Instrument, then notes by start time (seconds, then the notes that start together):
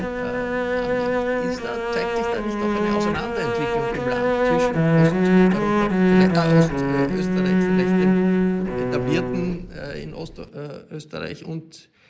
cello
0.00 B3
1.58 A#3
2.36 G#3
3.16 A#3
3.95 B3
4.74 E3
5.11 F#3
5.52 G#3
5.90 F#3
6.30 E3
6.70 C#3
7.08 F#3
8.68 B2